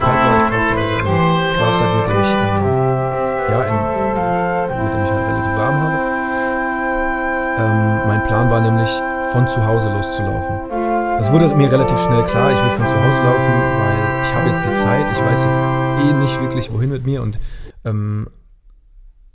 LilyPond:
<<
  \new Staff \with { instrumentName = "flute" } { \time 4/4 \tempo 4 = 115 a'4 c''2 d''4~ | d''4 e''2. | f''4 g''2.~ | g''1~ |
g''1~ | g''8 f''4 e''8 d''2~ | d''8 c''2.~ c''8 | b'4 c''2. | }
  \new Staff \with { instrumentName = "oboe" } { \time 4/4 e'4 a'8 b'8 c''2 | b'4 c''2.~ | c''1~ | c''1~ |
c''1~ | c''2.~ c''8 b'8~ | b'8 g'2.~ g'8~ | g'1 | }
  \new Staff \with { instrumentName = "saxophone" } { \time 4/4 c'4 e'4 g'4 a'4 | g'2. a'4~ | a'4 e'2.~ | e'1~ |
e'1~ | e'8 f'4 g'4 a'4 g'8~ | g'8 e'2.~ e'8 | f'16 d'8. e'2. | }
  \new Staff \with { instrumentName = "double bass" } { \time 4/4 a2 e4 f4 | g4 c4 c'8 b8 a8 g8 | f4 c'2.~ | c'1~ |
c'1~ | c'8 a4 g4 f4 g8~ | g8 c2. e8 | g4 c2. | }
>>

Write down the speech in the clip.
kalt war. Ich brauchte also einen Schlafsack, mit dem ich, ähm, ja, in, mit dem ich halt relativ warm habe. Ähm, mein Plan war nämlich, von zu Hause loszulaufen. Das wurde mir relativ schnell klar. Ich will von zu Hause laufen, weil ich habe jetzt die Zeit. Ich weiß jetzt eh nicht wirklich, wohin mit mir. Und ähm,